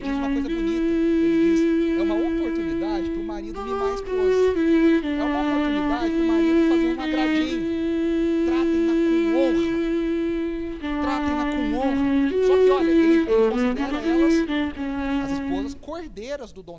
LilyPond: \new Staff \with { instrumentName = "viola" } { \time 4/4 \tempo 4 = 122 cis'4 e'2.~ | e'2.~ e'16 g'8.~ | g'16 fis'4 e'4 d'4.~ d'16~ | d'16 e'2 dis'4 e'8.~ |
e'1~ | e'2 d'2 | cis'4 fis'4 e'4 a8 b8 | cis'16 d'16 e'4 d'8 cis'2 | }